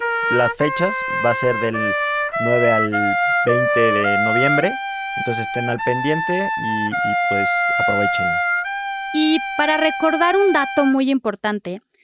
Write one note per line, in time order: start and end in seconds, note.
0.00 0.56 A#4
0.59 1.72 C5
1.72 2.30 D5
2.32 2.89 E5
2.92 3.47 F5
3.47 4.03 D5
4.03 4.61 F5
4.61 5.77 G5
5.78 6.91 A5
6.91 8.64 F5
8.64 10.95 G5